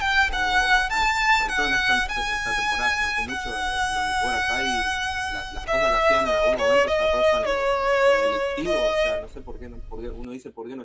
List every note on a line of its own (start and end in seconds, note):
0.00 0.30 G5
0.32 0.89 F#5
0.89 1.48 A5
1.48 2.08 F#5
2.08 3.27 G#5
3.28 5.66 F#5
5.67 6.25 E5
6.25 6.54 D#5
6.58 6.87 C#5
6.87 7.45 D#5
7.45 8.64 C#5
8.64 9.24 D#5